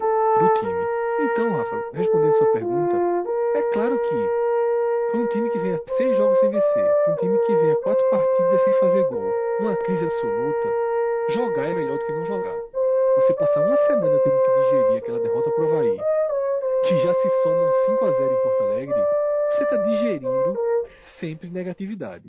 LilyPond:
\new Staff \with { instrumentName = "horn" } { \time 4/4 \tempo 4 = 92 a'4 ais'2 a'4 | f'4 ais'2.~ | ais'4 c''4 d''4 ais'4 | c''2 ais'2~ |
ais'2.~ ais'8 c''8~ | c''8 d''4 c''4. ais'4~ | ais'8 dis''8 cis''8 c''2~ c''8~ | c''4 d''2 c''8 ais'8 | }